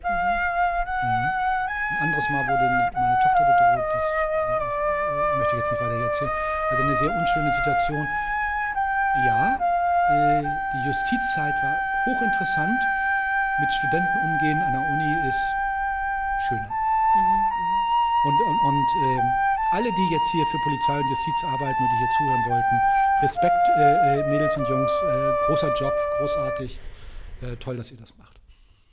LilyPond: \new Staff \with { instrumentName = "flute" } { \time 4/4 \tempo 4 = 72 f''4 fis''4 gis''4 f''8 fis''8 | f''8 dis''4 d''2 dis''8~ | dis''8 f''4 gis''4 g''4 f''8~ | f''8 g''2.~ g''8~ |
g''1 | a''4 ais''2 g''8 a''16 ais''16~ | ais''2 a''4 g''4 | f''4 dis''8 d''2~ d''8 | }